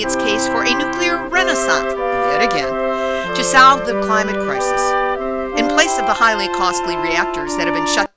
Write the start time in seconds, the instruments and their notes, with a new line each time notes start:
0.00 bassoon C3, clarinet E4, oboe G4, flute C5
1.30 bassoon C4, clarinet G4, oboe C5, flute E5
1.95 bassoon B3, oboe D5, flute F5
2.60 bassoon C4, oboe C5, flute E5
3.23 bassoon F3, clarinet A4, flute D5
3.86 bassoon G3, clarinet G4, oboe B4
4.52 bassoon B3, oboe D5, flute G5
5.15 bassoon C4, oboe C5, flute E5
5.51 bassoon D4, flute F5
5.84 bassoon E4, flute G5
6.12 bassoon F4, clarinet F4, flute A5
6.81 bassoon E4
7.44 bassoon D4, oboe D5, flute A#5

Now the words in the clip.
its case for a nuclear renaissance, yet again, to solve the climate crisis. In place of the highly costly reactors that have been shut